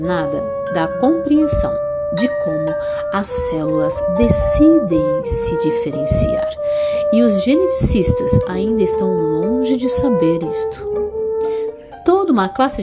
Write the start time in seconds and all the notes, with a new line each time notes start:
0.00 C#5
1.33 D5
3.28 B4
3.61 C5
3.94 D5
4.90 C5
5.22 A#4
5.90 D#5
6.56 D5
7.50 C5
7.86 B4
8.51 A4
9.80 B4
10.42 A4
10.78 G#4
11.10 A4